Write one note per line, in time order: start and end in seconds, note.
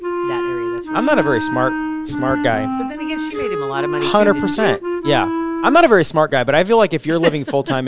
0.00 0.83 F4
0.83 2.08 D#4
2.08 2.50 D4
2.50 2.91 C4
2.93 3.31 D#4
3.31 3.73 G#4
3.73 4.15 F4
4.17 4.56 D4
4.56 4.77 G4
4.81 5.01 F4
5.01 5.84 E4